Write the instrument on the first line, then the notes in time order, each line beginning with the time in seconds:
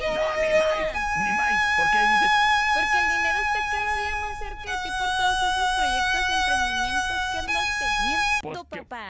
violin
0.00 D#5
0.93 G#5
4.66 F#5
7.47 G#5